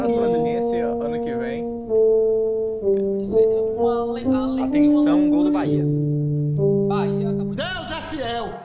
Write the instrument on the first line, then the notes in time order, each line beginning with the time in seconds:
tuba
0.00 A#3
1.87 A3
2.81 G3
3.30 A3
3.76 A#3
4.24 C4
4.70 D4
5.63 D3
6.57 G3